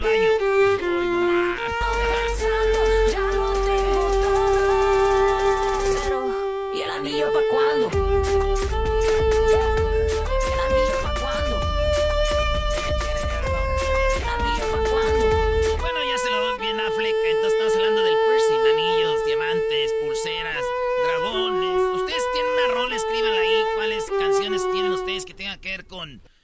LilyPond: \new Staff \with { instrumentName = "violin" } { \time 4/4 \tempo 4 = 76 a'8 g'8 f'4 ais'4 a'4 | g'1~ | g'4 a'4 g'4 a'4~ | a'4 c''4 d''2~ |
d''4 c''4 ais'8 a'4. | b'4 a'2.~ | a'2 b'4 fis'4 | b'4 a'4. g'8 fis'4 | }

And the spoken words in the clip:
baño? Hoy nomás. Pensando, ya lo tengo todo. Pero, ¿y el anillo para cuándo? ¿Y el anillo para cuándo? ¿Y el anillo pa' cuándo? Bueno, ya se lo doy bien Affleck. Entonces estamos hablando del piercing. Anillos, diamantes, pulseras, dragones. Ustedes tienen una rola, escríbanla ahí. ¿Cuáles canciones tienen ustedes que tengan que ver con,